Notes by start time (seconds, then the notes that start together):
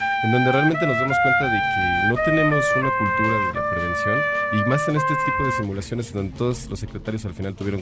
0.00 G5
0.73 E5
1.09 F5
1.42 G5
2.15 D#5
2.50 D5
2.82 C5
3.54 D5
4.95 C5